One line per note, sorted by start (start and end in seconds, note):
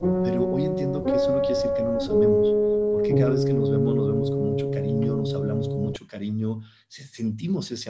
0.01 1.04 F#3
1.04 2.07 C#4
2.07 3.09 G#3
3.09 5.94 C#3